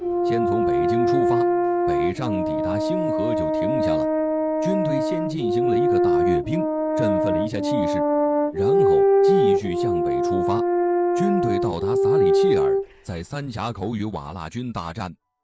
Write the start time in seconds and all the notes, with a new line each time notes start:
0.00 F4
2.14 D#4
5.38 F4
6.43 D#4
7.51 D4
8.54 G4
9.63 F4
11.78 G4